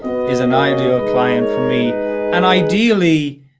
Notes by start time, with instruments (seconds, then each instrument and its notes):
0.00 tuba B3, horn B3 F#4, clarinet D#5
0.48 tuba A#3, horn C#4
0.95 tuba G#3, horn D#4 B4
1.37 horn A#4, clarinet C#5
1.83 horn G#4, clarinet B4